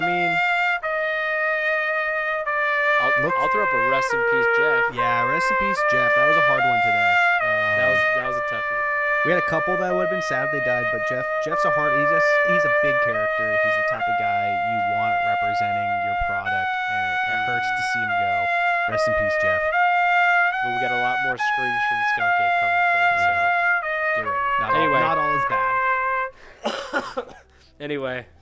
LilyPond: \new Staff \with { instrumentName = "trumpet" } { \time 4/4 \tempo 4 = 73 f''4 dis''2 d''4 | c''4 ais'4 c''4 d''4 | f''4 dis''4 d''2 | dis''2 d''2 |
dis''4 f''2. | fis''2 f''4 dis''4 | f''4 fis''4 gis''4 f''4~ | f''4 dis''8 cis''8 c''8 cis''8 c''4 | }